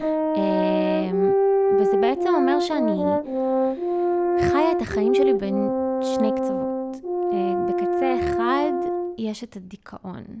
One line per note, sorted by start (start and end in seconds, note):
0.00 1.08 D#4
1.08 2.15 G4
2.15 2.69 F4
2.72 2.96 D#4
2.96 3.23 D4
3.25 3.77 C4
3.77 4.85 F4
4.90 5.41 G4
5.41 7.03 C4
7.03 9.19 F4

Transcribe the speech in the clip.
uh, וזה בעצם אומר שאני חיה את החיים שלי בין שני קצוות. Uh, בקצה אחד יש את הדיכאון.